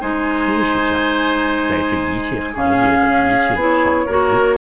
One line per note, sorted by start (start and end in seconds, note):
0.00 2.55 G#3
0.00 2.54 D#4
0.00 2.53 C5
0.00 2.55 G#5
2.53 3.06 C#3
2.53 3.56 C#4
2.53 4.05 G#4
2.53 3.58 F5
3.06 3.54 C#4
3.54 4.05 B3
3.54 4.08 E4
3.61 4.56 C#5
4.05 4.56 A#3
4.05 4.56 F#4
4.05 4.56 A#4